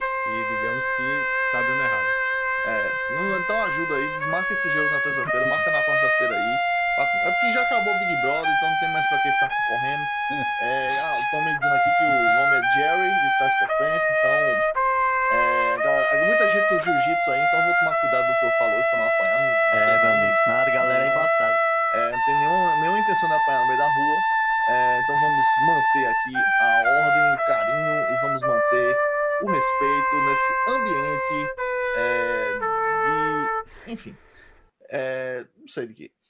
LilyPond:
\new Staff \with { instrumentName = "trumpet" } { \time 4/4 \tempo 4 = 57 c''1 | cis''4 dis''4 f''2 | g''4 gis''2 f''4 | g''4 dis''4 c''4 dis''4 |
f''4 e''2.~ | e''4 a''2.~ | a''4 g''8 f''8 e''4 d''4 | c''2 b'4 a'4 | }